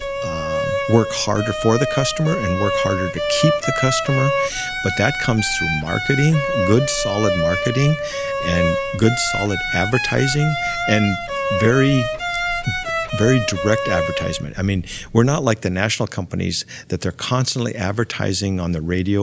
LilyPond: \new Staff \with { instrumentName = "violin" } { \time 4/4 \tempo 4 = 133 cis''2. dis''4~ | dis''4 cis''2 d''4 | e''4 cis''4 fis''2 | g''4 fis''4 cis''4 d''4~ |
d''2 cis''2 | f''4 fis''4 gis''8 fis''8 f''4~ | f''4 cis''4 dis''4 f''4 | fis''8 e''8 dis''4 cis''2 | }